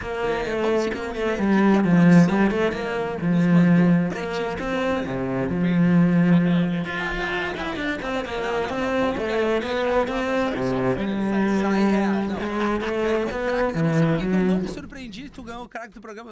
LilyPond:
\new Staff \with { instrumentName = "cello" } { \time 4/4 \tempo 4 = 131 ais4 a4 ais8 a8 g4 | f4 g8 a8 ais4 f4~ | f4 ais4 c'4 c4 | f2. f'4~ |
f'8 e'8 d'8 c'8 ais4 c'4 | a4 b4 c'4 c4 | g2. gis4 | a4 b4 e4 fis4 | }